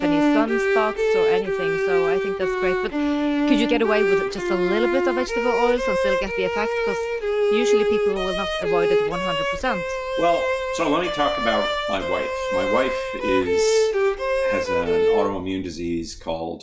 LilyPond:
\new Staff \with { instrumentName = "violin" } { \time 4/4 \tempo 4 = 125 d'4 g'4 a'4 g'4~ | g'4 fis'4 d'2 | g'4 f'2 ais'4 | c''4 ais'2 gis'4~ |
gis'4 dis''4 gis'4 cis''4 | c''2. d''4~ | d''4 c''2~ c''8 b'8 | a'4 g'8 c''4 b'8 a'4 | }